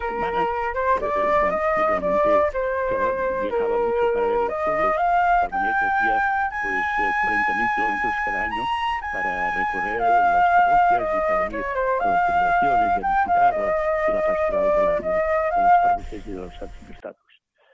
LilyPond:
\new Staff \with { instrumentName = "flute" } { \time 4/4 \tempo 4 = 120 ais'4. c''8 d''4 dis''4 | d''4 c''2 ais'4~ | ais'4 dis''4 f''4 g''4~ | g''4 gis''2.~ |
gis''4 ais''4 gis''2 | f''2 dis''4 cis''8 c''8 | f''2 g''8 f''8 dis''4~ | dis''4 d''4 dis''4 f''4 | }